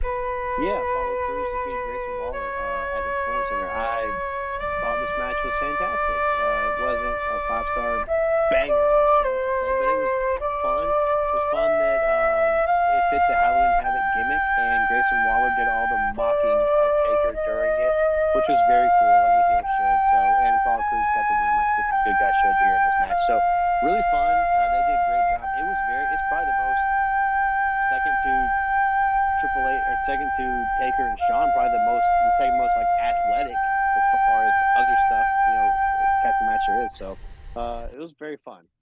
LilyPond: \new Staff \with { instrumentName = "flute" } { \time 4/4 \tempo 4 = 52 b'2 cis''2 | d''2. e''8 d''8 | c''4 d''4 e''4 f''4 | g''2 d''4 dis''4 |
f''4 g''4 gis''4 g''4 | f''2 g''2~ | g''2. f''4~ | f''4 g''2. | }